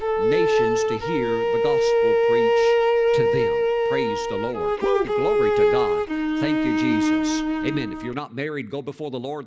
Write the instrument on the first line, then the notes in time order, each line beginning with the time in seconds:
violin
0.00 A4
1.00 A#4
4.53 G#4
4.80 G4
5.07 G#4
6.07 D#4